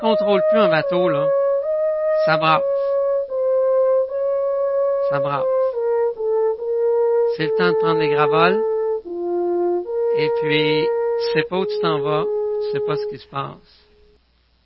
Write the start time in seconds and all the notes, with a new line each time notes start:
0.00 D#5
0.81 C#5
1.62 D#5
2.44 C#5
3.28 C5
4.08 C#5
5.33 C5
5.72 A#4
6.16 A4
6.58 A#4
7.38 A4
9.05 F4
9.84 A#4
11.52 G#4